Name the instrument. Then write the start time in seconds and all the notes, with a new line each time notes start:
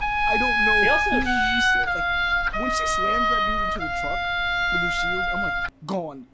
oboe
0.00 G#5
1.25 F#5
1.86 F5
2.52 D#5
3.79 F5